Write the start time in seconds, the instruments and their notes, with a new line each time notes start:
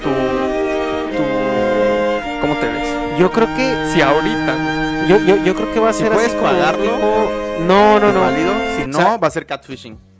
0.00 cello C4, viola D#4, violin G4 D#5
0.50 cello A#3
1.10 cello G#3, violin C5 F5
2.21 cello A#3, viola D4, violin A#4
3.28 cello D#3, viola D#4, violin G5
5.54 cello G#3, violin C5 D#5
7.74 cello A3, viola C4, violin F5